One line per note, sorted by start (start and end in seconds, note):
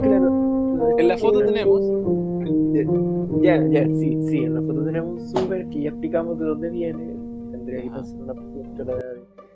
0.00 0.79 C4
0.79 1.20 A#3
1.20 1.61 G#3
1.63 2.04 G3
2.05 2.44 F3
2.44 2.85 D#3
2.87 3.28 F3
3.31 4.93 D#3
4.93 9.01 A#3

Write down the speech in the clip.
claro. En la Sí, foto claro. tenemos Ya, ya, sí, sí, en la foto tenemos un super que ya explicamos de dónde viene. Tendría que Ajá. ser una persona entre la de